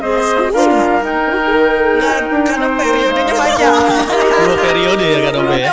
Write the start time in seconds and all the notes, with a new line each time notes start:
0.00 C4 G#4 C5 D#5
0.52 D4 F4 A#4 F5
1.01 D#4 G5
1.52 D#3
2.03 D#4
2.30 D4
2.55 C4 C5
2.83 A#3
3.05 G#3 F5
3.57 A#3 D4 A#4
4.05 D#3 D#5
4.11 G4
5.08 D#4
5.33 C#4 F4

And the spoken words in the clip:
sampai sekarang. Enggak, karena periodenya panjang. Dua periode ya kan Ope ya?